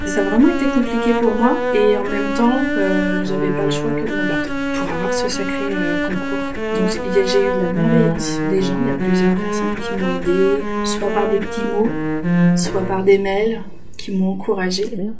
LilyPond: \new Staff \with { instrumentName = "cello" } { \time 4/4 \tempo 4 = 147 d'4 cis'4 ais4 b4~ | b4 cis'4 d'2 | d2 d'4 cis'4 | b4 cis'4 d'4 cis'4 |
a4 b2 e4 | dis4 cis4 fis4 gis4 | ais8 c'8 cis'4 gis4 a4 | ais4 dis4 f4 ais,4 | }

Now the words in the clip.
Ça a vraiment été compliqué pour moi et en même temps, euh, j'avais pas le choix que de me battre pour avoir ce sacré euh, concours. Donc j'ai j'ai eu de la bienveillance des gens. Il y a plusieurs personnes qui m'ont aidé, soit par des petits mots, soit par des mails, qui m'ont encouragé